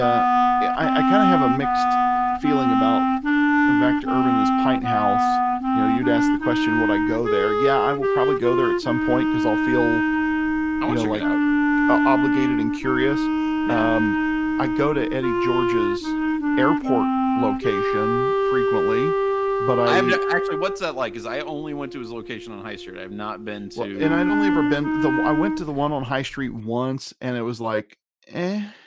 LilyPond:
\new Staff \with { instrumentName = "clarinet" } { \time 4/4 \tempo 4 = 75 b4 c'4 b4 c'4 | d'4 c'4 b4 c'8 d'8 | dis'4 gis'4 g'8 f'8 dis'4~ | dis'2 d'2 |
dis'2. f'4 | dis'8 d'8 c'4 g'2~ | g'2 f'2~ | f'2 d'4 dis'4 | }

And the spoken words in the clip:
uh, I, I kind of have a mixed feeling about going back to Urban and his pint house. You know, you'd ask the question, would I go there? Yeah, I will probably go there at some point because I'll feel i you know, like uh, obligated and curious. Yeah. Um, I go to Eddie George's airport location frequently, but I I, have actually. What's that like? Because I only went to his location on High Street. I have not been to. well, and I'd only ever been the I went to the one on High Street once, and it was like, eh,